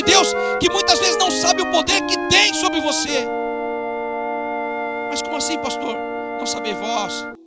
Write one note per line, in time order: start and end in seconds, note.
0.00 0.62 G#3
0.00 0.31 G#4
0.00 0.65 B4
0.00 0.63 F5
0.34 0.64 F#4
0.64 1.25 A#3
0.64 0.94 F4
0.64 1.24 A#4
0.64 1.24 D5
0.97 1.09 G4
1.09 1.55 G#4
1.24 1.86 C4
1.24 1.85 D#4
1.24 1.85 D#5
1.55 1.86 F#4
1.86 2.44 D4
1.86 2.47 F4
1.86 2.47 G#5
2.44 3.06 D#4
2.44 3.05 D#4
2.44 7.35 A#4
2.44 3.08 G5
3.05 7.35 A#3
3.05 7.34 D4
3.05 7.35 F5